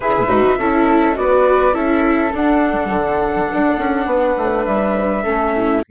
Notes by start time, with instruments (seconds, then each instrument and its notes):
0.00 bassoon E4, viola G#4, flute B4 E5
0.28 bassoon D#4, viola F#4
0.58 bassoon C#4, viola E4, flute A4
1.14 bassoon B3, viola F#4, flute D5
1.20 flute B4
1.73 bassoon C#4, viola E4, flute A4 E5
2.33 bassoon D4, viola D4, flute F#5
2.89 bassoon D3
3.52 bassoon D4
3.78 bassoon C#4
4.06 bassoon B3, flute B4
4.36 bassoon A3
4.64 bassoon G3, flute E5
5.23 bassoon A3, viola C#4, flute A4
5.55 flute E4